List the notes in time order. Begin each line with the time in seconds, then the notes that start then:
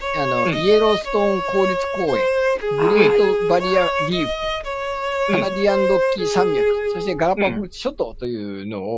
0.00 C#5
0.51 D#5
1.04 C#5
2.07 C5
2.60 G#4
3.59 C#5
4.11 D#5
4.64 C#5
5.66 C5
6.17 G#4